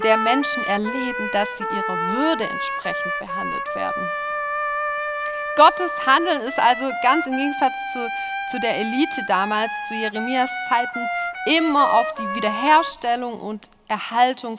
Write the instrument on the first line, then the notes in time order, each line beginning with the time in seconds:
trumpet
0.00 A4
0.41 D5
0.83 B4
1.59 A4
2.40 C#5
2.83 D5
3.27 C#5
3.65 D5
6.45 E5
6.88 F5
7.31 G5
9.31 G#5
10.14 F#5
10.93 F5
11.34 F#5
11.55 E5
11.77 D#5
12.15 C#5